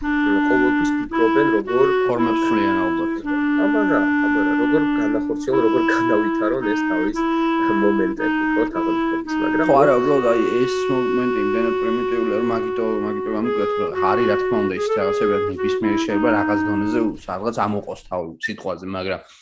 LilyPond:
\new Staff \with { instrumentName = "clarinet" } { \time 4/4 \tempo 4 = 112 d'2 e'4 fis'4 | e'2 d'2~ | d'2~ d'16 e'4.~ e'16~ | e'16 dis'4 e'2 dis'8.~ |
dis'16 e'4 dis'4 fis'4.~ fis'16~ | fis'1~ | fis'4 gis'4 fis'4. gis'16 a'16 | gis'4 fis'8 e'8 dis'2 | }